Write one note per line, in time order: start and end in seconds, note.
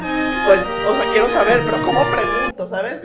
0.00 0.63 C4
0.00 0.31 D#4
0.00 1.88 D#5
0.00 0.63 G#5
0.34 0.64 F4
0.63 2.51 A#3
0.63 1.27 G4
0.63 1.26 A#5
1.26 1.58 F4
1.26 1.57 G#5
1.57 1.89 D#4
1.57 2.19 A#5
1.91 2.51 F4
1.91 2.51 D5
2.20 2.51 G#5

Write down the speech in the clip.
pues, o sea, quiero saber, pero ¿cómo pregunto, sabes?